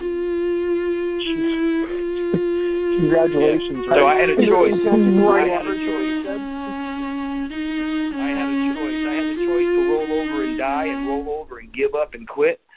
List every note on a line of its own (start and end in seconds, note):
0.00 1.25 F4
1.25 1.87 E4
1.87 3.74 F4
3.74 4.37 F#4
4.39 5.61 F4
5.61 6.23 D#4
6.24 7.49 C#4
7.50 8.12 D#4
8.12 8.74 C#4
8.74 9.36 D#4
9.36 9.98 F4
9.99 10.62 D#4
10.64 11.27 C#4